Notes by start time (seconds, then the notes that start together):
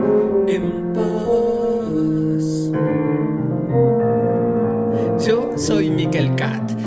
0.01 G#3
0.29 G3
0.61 F3
1.25 A#3
1.86 D#3
3.71 A#3
5.63 D#3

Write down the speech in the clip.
en paz. Yo soy Mikel Cat